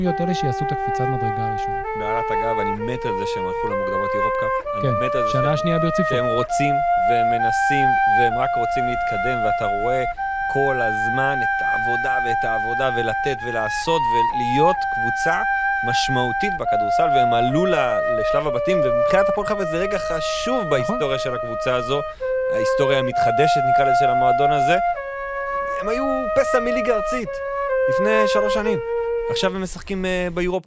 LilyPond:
\new Staff \with { instrumentName = "flute" } { \time 4/4 \tempo 4 = 65 g'2 a'4 ais'4 | c''4 d''4 dis''4 f''4 | g''4 f''2 g''4~ | g''2~ g''8 gis''8 ais''8 gis''8 |
g''2 f''4 dis''4 | d''4 dis''2. | c''4 f''2 cis''4 | dis''4. cis''8 c''4 ais'4 | }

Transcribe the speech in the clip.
להיות אלה שיעשו את הקפיצת מדרגה הראשונה. בהערת אגב, אני מת על זה שהם הלכו למוקדמות יורופ קאפ. אני כן, מת על זה שנה שהם- שנייה ברציפות. שהם רוצים והם מנסים והם רק רוצים להתקדם, ואתה רואה כל הזמן את העבודה ואת העבודה ולתת ולעשות ולהיות קבוצה משמעותית בכדורסל, והם עלו לשלב הבתים, ומבחינת הפועל חיפה זה רגע חשוב נכון. בהיסטוריה של הקבוצה הזו, ההיסטוריה המתחדשת נקרא לזה של המועדון הזה. הם היו פסע מליגה ארצית לפני שלוש שנים. עכשיו הם משחקים uh, ביורופ